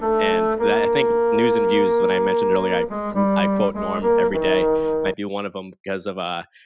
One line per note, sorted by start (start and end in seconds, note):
0.00 0.57 A3
0.58 2.86 A#3
2.89 3.13 G#3
3.13 3.70 G3
3.74 4.01 G#3
4.01 4.30 A#3
4.32 5.14 D#3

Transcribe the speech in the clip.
And that I think news and views, when I mentioned earlier, I I quote Norm every day, might be one of them because of uh,